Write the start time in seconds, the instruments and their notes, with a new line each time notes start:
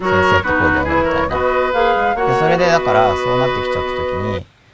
0.00 bassoon F#3, clarinet F#4, oboe A#4, flute C#5
0.42 bassoon B3, clarinet D#4, oboe F#4, flute B4
0.84 bassoon E3, clarinet E4, oboe G#4
1.04 oboe A#4, flute C#5
1.29 bassoon B3, clarinet F#4, oboe B4, flute D#5
1.73 bassoon A#3, clarinet G#4, flute F5
1.95 bassoon G#3
2.14 bassoon A#3, clarinet F#4, oboe C#5, flute F#5
2.57 bassoon B3, oboe B4, flute D#5